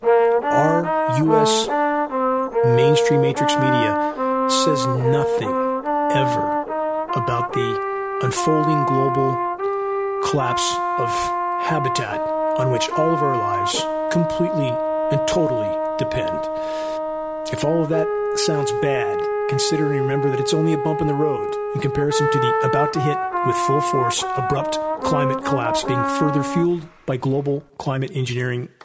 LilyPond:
\new Staff \with { instrumentName = "trombone" } { \time 4/4 \tempo 4 = 72 ais8 d'8 dis'8 a8 d'8 c'8 ais4 | d'4 c'4 ais8 c'8 d'4 | dis'8 f'8 g'4 f'4. g'8~ | g'8 f'2 dis'4 f'8~ |
f'8 dis'2.~ dis'8~ | dis'4. gis'2~ gis'8~ | gis'2~ gis'8 a'4 fis'8 | f'4 fis'8 dis'8 c'8 cis'16 dis'16 cis'4 | }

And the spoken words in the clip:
our U.S. mainstream matrix media says nothing ever about the unfolding global collapse of habitat on which all of our lives completely and totally depend. If all of that sounds bad, consider and remember that it's only a bump in the road in comparison to the about to hit with full force abrupt climate collapse being further fueled by global climate engineering